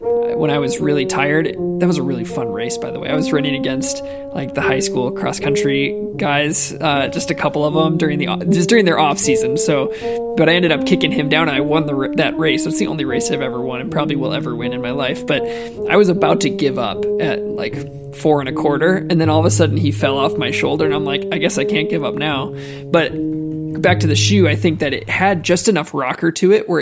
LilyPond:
\new Staff \with { instrumentName = "tuba" } { \time 4/4 \tempo 4 = 78 ais4 fis4 f4 ais4 | c'4 cis'4 g4 gis4 | cis4 cis'4 f4 g4 | a4 ais4 c'4 d'4 |
dis'4 ais4 dis4 b4 | ais8 gis8 g4 gis4 cis4 | dis4 gis,4 gis4 g4 | gis4 cis4 dis4 gis,4 | }